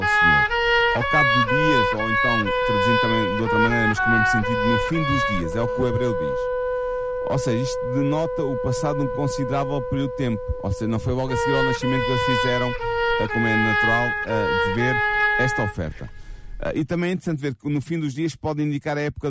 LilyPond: \new Staff \with { instrumentName = "oboe" } { \time 4/4 \tempo 4 = 122 gis'4 ais'4 cis''4 b'4 | cis''4 b'2 ais'8 gis'8 | fis'4 b'4 cis''4 b'4~ | b'1~ |
b'1~ | b'2. ais'4 | b'2 ais'4 gis'4~ | gis'4 ais'4 gis'2 | }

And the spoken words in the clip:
ao Senhor. Ao cabo de dias, ou então, traduzindo também de outra maneira, mas com o mesmo sentido, no fim dos dias, é o que o hebreu diz. Ou seja, isto denota o passado de um considerável período de tempo. Ou seja, não foi logo a seguir ao nascimento que eles fizeram, eh, como é natural, eh, de ver esta oferta. Eh, e também é interessante ver que no fim dos dias pode indicar a época